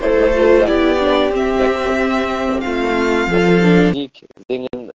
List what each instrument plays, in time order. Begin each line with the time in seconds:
0.00 cello A3, viola E4, violin A4 C5
0.34 viola F4
0.65 cello B3, viola E4, violin G4 D5
0.99 viola D4
1.30 cello C4, viola C4, violin E5
2.60 cello A3, violin F4 F5
3.26 cello F3, viola F4, violin A4
3.63 viola D4